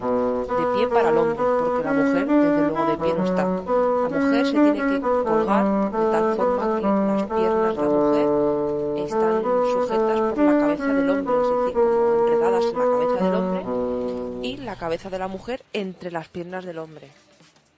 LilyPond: \new Staff \with { instrumentName = "bassoon" } { \time 4/4 \tempo 4 = 132 b,4 b4 ais4 b4 | cis'4 d'4 e'8 e8 fis4 | b4 cis'4 d'8 cis'8 b8 a8 | g4 a4 b8 a8 g4 |
a4 d2. | a8. b4 a4 d'4 cis'16~ | cis'8. b4 ais2~ ais16 | b4 fis4 b,2 | }